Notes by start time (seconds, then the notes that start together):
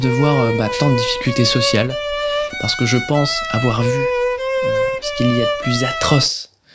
0.01 A#4
0.62 B4
1.25 C#5
1.89 D5
2.49 F#5
3.14 E5
3.78 B4
4.37 C5
5.02 D5
5.62 E5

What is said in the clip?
de voir euh, bah, tant de difficultés sociales, parce que je pense avoir vu euh, ce qu'il y a de plus atroce